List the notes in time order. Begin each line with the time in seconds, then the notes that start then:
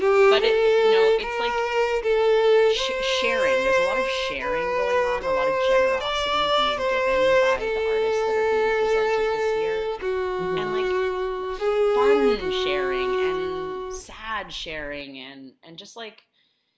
0.00 G4
0.40 A4
1.22 A#4
2.03 A4
2.76 C5
4.40 B4
5.22 C5
6.00 D5
6.78 C5
7.59 A4
10.01 F#4
11.59 G#4
12.40 F#4